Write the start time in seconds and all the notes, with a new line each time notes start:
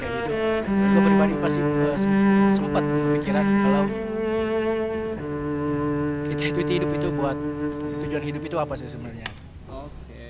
0.00 A#3
0.30 A3
0.66 G3
1.30 D3
1.95 G3
2.59 D3
3.26 G3
3.88 A3
5.16 D3